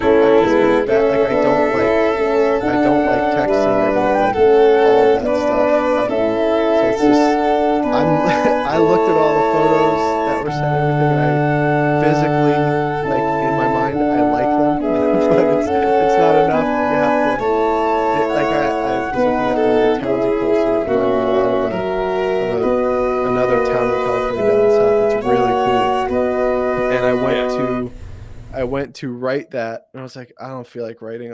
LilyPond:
<<
  \new Staff \with { instrumentName = "flute" } { \time 4/4 \tempo 4 = 69 a'4 e''2 fis''4 | e''8 fis''16 g''16 fis''4 d''4 e''4 | fis''4 gis''4 a''2 | fis''2. a''4 |
fis''4 e''4 fis''4 gis''4 | a''4 fis''2 e''4~ | e''2 dis''2 | e''4 fis''4 dis''2 | }
  \new Staff \with { instrumentName = "violin" } { \time 4/4 e'4 a'2. | b'4 a'4 b'4 a'4~ | a'4 b'4 cis''2 | a'1~ |
a'4 gis'4 a'4 b'4 | cis''2 b'8 a'8 gis'4 | fis'4 ais'4 b'2~ | b'4 cis''4 b'2 | }
  \new Staff \with { instrumentName = "horn" } { \time 4/4 cis'8 b8 cis'8 d'8 e'8 cis'8 d'4~ | d'4 cis'4 d'4 e'4 | d'2 e'2 | d'2. e'4 |
d'4 b4 cis'4 d'4 | e'2 dis'4 e'4 | cis'4 fis'2. | gis'4 fis'2. | }
  \new Staff \with { instrumentName = "tuba" } { \time 4/4 a8 gis8 a8 b8 cis'8 a8 d'8 cis'8 | g4 a4 b4 cis'4 | d'4 b4 a2 | d2. cis'4 |
d'2 cis'4 b4 | a2 b4 cis'4 | ais4 fis4 b4 ais4 | gis4 ais4 b2 | }
>>